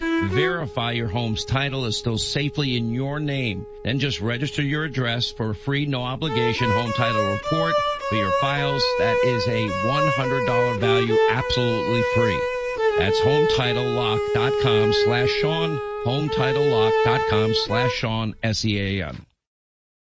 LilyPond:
\new Staff \with { instrumentName = "violin" } { \time 4/4 \tempo 4 = 107 e'8 fis'8 gis'2.~ | gis'1~ | gis'2.~ gis'16 a'8 b'16~ | b'16 cis''4 d''4 cis''4 b'8.~ |
b'4~ b'16 cis''4 b'4 g'8 a'16~ | a'16 b'2~ b'8 a'16 gis'16 a'8.~ | a'16 gis'2.~ gis'8.~ | gis'4 a'2~ a'8 b'8 | }